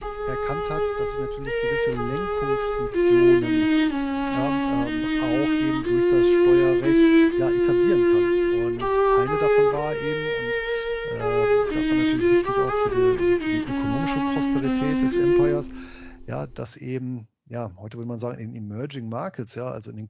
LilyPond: \new Staff \with { instrumentName = "viola" } { \time 4/4 \tempo 4 = 123 gis'2. ais'4 | gis'2 f'4 dis'4 | cis'2 dis'2 | f'2 e'4 f'4~ |
f'2 g'4 gis'4 | ais'2. gis'4 | dis'4 f'8 g'8 gis'8 fis'8 f'8 dis'8 | cis'2 c'4 f'4 | }